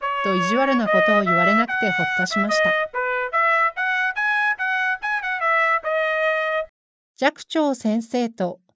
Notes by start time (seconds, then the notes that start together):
0.01 C#5
0.85 D#5
1.25 E5
1.67 F#5
2.30 E5
2.48 D#5
2.93 B4
3.31 E5
3.76 F#5
4.15 G#5
4.58 F#5
5.01 G#5
5.22 F#5
5.40 E5
5.83 D#5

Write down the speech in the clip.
と意地悪なことを言われなくてほっとしました。寂聴先生と